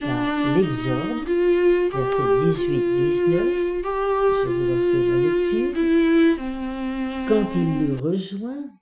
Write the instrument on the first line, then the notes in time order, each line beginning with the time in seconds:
viola
0.01 D4
0.62 D#4
1.26 F4
1.91 G4
2.56 F4
3.83 G4
4.46 F4
5.75 E4
6.37 C4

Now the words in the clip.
par l'exorde, versets 18-19. Je vous en fais la lecture. Quand il l'eut rejoint,